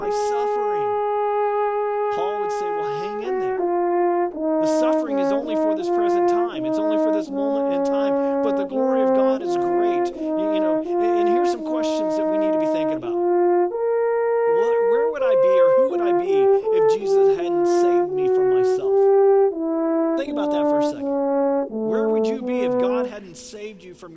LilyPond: \new Staff \with { instrumentName = "horn" } { \time 4/4 \tempo 4 = 83 gis'1~ | gis'8 fis'8 f'4 dis'4 cis'8 dis'8 | f'4 dis'4 cis'2 | c'4 f'4 dis'4 f'4 |
dis'2 f'4 ais'4~ | ais'4 c''4 f'8 g'8 a'8 g'8 | f'4 fis'4 g'4 e'4 | d'4 cis'4 a4 b4 | }